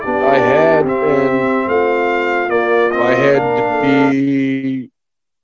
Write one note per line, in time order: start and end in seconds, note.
0.00 0.83 B3
0.00 0.86 D4
0.00 1.67 G4
0.00 0.82 D5
0.83 1.65 C4
0.83 2.49 C4
0.83 1.68 E5
1.67 2.48 A3
1.67 3.32 F4
1.67 2.49 F5
2.48 4.12 A#3
2.48 2.90 A#3
2.48 2.90 D5
2.90 3.33 C4
2.90 3.32 D#5
3.32 4.12 D4
3.32 3.70 A#4
3.32 4.12 F5
3.70 4.11 A4